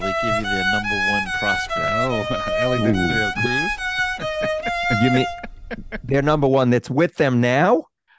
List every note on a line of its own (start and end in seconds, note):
0.00 0.42 E5
0.43 0.84 F#5
0.84 1.25 G#5
1.25 1.67 F#5
1.69 2.08 E5
2.08 2.92 D#5
2.94 3.35 F#5
3.35 3.77 G#5
3.77 4.19 F#5
4.20 4.62 D#5
4.62 5.46 F5